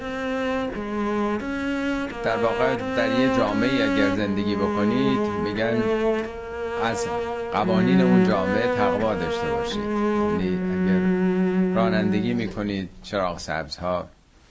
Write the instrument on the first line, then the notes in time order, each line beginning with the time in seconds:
cello
0.00 C4
0.75 G#3
1.40 C#4
2.10 A#3
2.79 C4
3.49 C#4
4.18 G#3
5.57 A3
6.24 A#3
7.62 F#3
8.31 B3
9.02 A#3
9.72 G#3
10.40 F#3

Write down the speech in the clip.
در واقع در یه جامعه اگر زندگی بکنید میگن از قوانین اون جامعه تقوا داشته باشید. یعنی اگر رانندگی می‌کنید چراغ سبزها